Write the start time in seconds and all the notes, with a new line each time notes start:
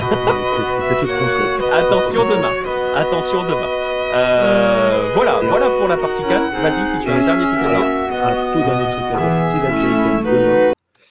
0.00 B2 F#4 B4 D#5
0.55 B3
0.80 E5
1.05 A#3 C#5 F#5
1.59 B3 B4 D#5
2.12 F#3 A#4 C#5
2.41 C#5
2.64 B3 B4 D#5
4.37 G3 A#4 C#5
4.87 G#3 G#4 B4
5.17 A#3
5.46 B3 F#4
5.96 D#4 A#4 F#5
6.21 C#4 E4
6.51 C4 D#4 G#4
7.03 C#4 E5
7.56 A#3 F#4
8.08 B3 D#5
8.62 B2
9.16 E3 G#4 E5
9.66 A3 C#4 E4
10.22 D#4 F#4 B4